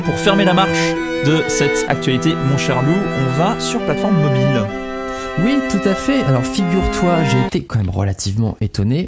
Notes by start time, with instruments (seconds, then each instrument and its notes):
0.00 cello E3, viola E4, violin B4 G5
0.95 cello B3, violin F#5
1.40 viola D#4, violin A4
1.86 cello E3, viola B3, violin G4 E5
3.78 cello G3, violin D5
4.67 viola C4, cello C4, violin E5
6.56 cello G#3, violin G#4 F5
7.05 cello G3, violin A#4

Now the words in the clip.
Pour fermer la marche de cette actualité, mon cher Lou, on va sur plateforme mobile. Oui, tout à fait. Alors figure-toi, j'ai été quand même relativement étonné.